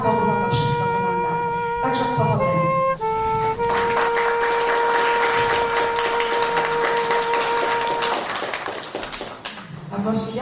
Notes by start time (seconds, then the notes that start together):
0.02 A#4
2.37 C5
2.98 A4
3.55 A#4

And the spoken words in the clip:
Bogu za to wszystko, co nam dał. Także powodzenia. Właśnie